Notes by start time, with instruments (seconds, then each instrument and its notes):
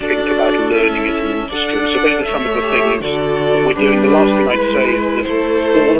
0.00 cello D4, viola F#4, violin A4 D5
0.73 cello C#4, viola E4, violin E5
1.48 cello D4, viola A4, violin D5 F#5
2.23 violin C#5 E5
2.29 cello A3
2.61 viola G4
3.00 cello D3, viola F#4, violin A4 D5
3.73 cello G3, violin D4 B4, viola G4
4.49 cello G#3, viola E4, violin B4
5.22 cello A3, violin C5
5.28 violin A4